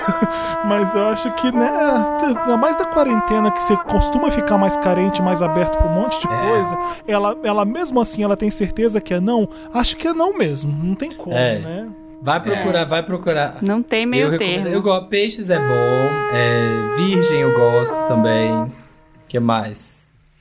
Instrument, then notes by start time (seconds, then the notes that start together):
trombone
0.00 E4
1.53 D4
2.34 E4
3.08 F4
3.86 D4
5.45 D#4
6.22 F4
6.97 D#4
15.53 G#4
17.12 A#4
17.90 D#4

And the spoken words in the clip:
Mas eu acho que, né, ainda mais da quarentena que você costuma ficar mais carente, mais aberto pra um monte de É. coisa, ela, ela mesmo assim, ela tem certeza que é não? Acho que é não mesmo, não tem como, É. né? Vai procurar, vai procurar. Não tem meio eu termo. Eu gosto. Peixes é bom. é, virgem eu gosto também. que mais?